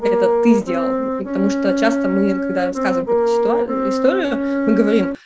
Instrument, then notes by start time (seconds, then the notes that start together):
bassoon
0.00 A#3
0.65 C4
1.23 C#4
2.73 C4
3.06 A#3
3.66 C4
4.25 C#4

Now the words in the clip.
это ты сделал, потому что часто мы, когда рассказываем какую-то историю, мы говорим,